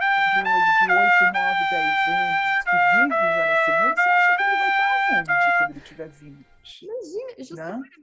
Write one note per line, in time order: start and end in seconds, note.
0.00 0.44 G5
0.44 0.88 A5
0.88 1.31 F5
1.33 2.65 G5
2.65 3.09 F5
3.10 3.96 E5
3.96 4.38 F5
4.38 5.25 G5
5.27 5.71 F5